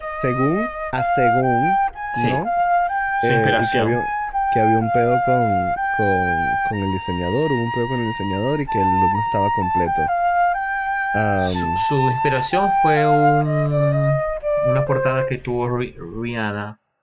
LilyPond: \new Staff \with { instrumentName = "flute" } { \time 4/4 \tempo 4 = 125 dis''2 f''4 g''4 | gis''4 f''4 g''2 | gis''4 g''4 f''2 | g''2 ais''2~ |
ais''2 a''4 ais''4 | a''8 g''8 f''4 g''2 | a''2 g''4 f''4 | dis''8 d''8 dis''4 d''4 c''4 | }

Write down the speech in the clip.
Según, a según, Sí. ¿no? Su Eh, inspiración. Que había un pedo con, con, con el diseñador, hubo un pedo con el diseñador y que el look no estaba completo. Su, Um, su inspiración fue un, una portada que tuvo Ri- Rihanna